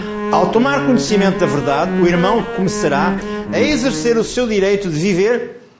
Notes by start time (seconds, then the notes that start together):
0.00 G#3
0.54 C#3
1.08 F#3
1.32 G#3
1.56 A#3
1.83 F#3
2.11 B3
2.40 A#3
2.65 G#3
2.92 G3
3.19 G#3
3.46 G#2
3.70 D#3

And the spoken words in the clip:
Ao tomar conhecimento da verdade, o irmão começará a exercer o seu direito de viver